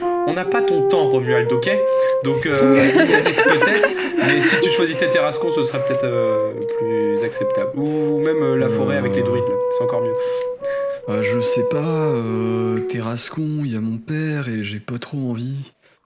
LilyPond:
\new Staff \with { instrumentName = "horn" } { \time 4/4 \tempo 4 = 147 f'4 g'2 a'8 ais'8 | c''4. ais'8 gis'4 g'8 a'8 | ais'4 gis'8 fis'8 f'4 ais'4 | c''4 ais'4 cis''4 c''4 |
ais'2 c''4 ais'4~ | ais'2 b'2~ | b'2 cis''4 b'4~ | b'4 ais'4 fis'2 | }